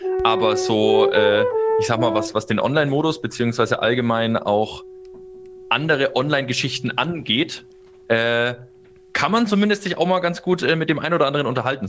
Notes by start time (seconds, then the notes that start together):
0.00 F#4
0.79 G4
1.13 A4
1.35 B4
1.51 A4
1.94 E4
2.30 F#4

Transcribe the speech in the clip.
aber so, äh, ich sag mal, was, was den Online-Modus beziehungsweise allgemein auch andere Online-Geschichten angeht, äh, kann man zumindest sich auch mal ganz gut äh, mit dem einen oder anderen unterhalten,